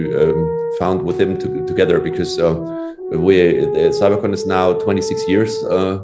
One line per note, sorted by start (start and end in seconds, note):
0.00 0.84 A#4
0.84 2.51 F#4
2.51 2.93 E4
2.97 3.37 F#4
3.37 4.21 G#4
4.22 5.90 A4